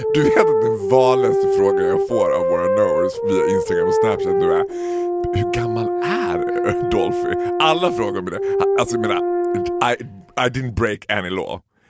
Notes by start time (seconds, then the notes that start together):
0.00 A4
0.78 G4
2.08 C5
3.14 A#4
3.65 A4
4.15 G4
4.69 F4
8.35 G4
8.85 F4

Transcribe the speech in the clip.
Du vet att den vanligaste frågan jag får av våra knowers via Instagram och Snapchat nu är hur gammal är Dolphy? Alla frågar mig det. Alltså jag menar, I, I didn't break any law.